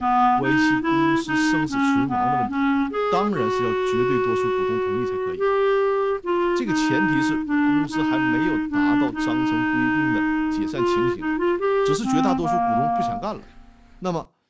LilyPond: \new Staff \with { instrumentName = "clarinet" } { \time 4/4 \tempo 4 = 145 b4 dis'4 e'4 dis'4 | cis'4 b4 cis'4 gis'4 | fis'1~ | fis'4 g'2 f'4 |
dis'2 d'4 dis'4~ | dis'4 d'4 dis'2~ | dis'2 f'4 dis'8 f'8 | g'4 c'4 ais2 | }